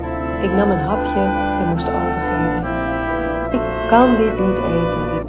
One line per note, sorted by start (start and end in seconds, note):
0.00 0.89 C4
0.00 0.87 E4
0.00 0.87 A4
0.00 0.46 E5
0.48 0.89 F#5
0.88 1.31 B3
0.88 1.73 D4
0.88 1.75 B4
0.88 1.76 G5
1.31 1.74 G3
1.73 2.18 A3
1.73 2.17 C4
1.73 2.61 A4
1.73 2.64 F#5
2.18 2.61 B3
2.18 2.62 D4
2.61 3.05 C4
2.61 3.49 E4
2.61 3.48 G4
2.61 4.37 E5
3.06 3.49 B3
3.50 4.36 A3
3.50 5.23 F#4
3.50 4.34 C5
4.34 5.23 B3
4.34 5.21 B4
4.34 5.23 D5